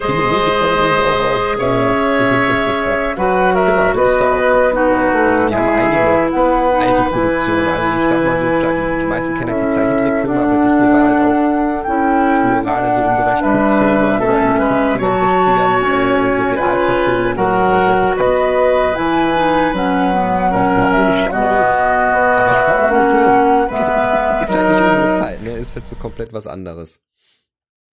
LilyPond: <<
  \new Staff \with { instrumentName = "flute" } { \time 4/4 \tempo 4 = 76 dis''2 e''2 | fis''8 e''8 dis''4 b'4 e''4 | fis''4 gis''2. | e''4 fis''2 g''4 |
fis''4 e''2 a''4 | gis''2 fis''4 dis''4 | gis''4 fis''4. e''8 dis''4~ | dis''8 e''8 fis''4 e''4 dis''4 | }
  \new Staff \with { instrumentName = "oboe" } { \time 4/4 c''2 cis''2 | b'8 ais'8 b'4 fis'4 gis'4 | b'1 | a'1~ |
a'4 b'4 a'8 b'8 cis''4~ | cis''4 b'4 ais'4 b'4~ | b'2 ais'4 fis'4~ | fis'2 b'4 ais'4 | }
  \new Staff \with { instrumentName = "clarinet" } { \time 4/4 gis'1 | fis'2 dis'4 e'4~ | e'8 dis'8 e'2.~ | e'4 d'2 e'4 |
d'2 cis'4 fis'4~ | fis'4 f'4 fis'2 | e'8 dis'8 cis'8 b8 cis'4 b4~ | b4 cis'4 b4 dis'4 | }
  \new Staff \with { instrumentName = "bassoon" } { \time 4/4 gis2 cis'2 | fis4 b4. a8 gis8 e8 | b4 e2. | cis'4 d'2 cis'4 |
d'4 g4 a8 gis8 fis4 | cis'4 cis4 fis4 b4 | e4 fis2 b,4 | b4 ais4 gis4 fis4 | }
>>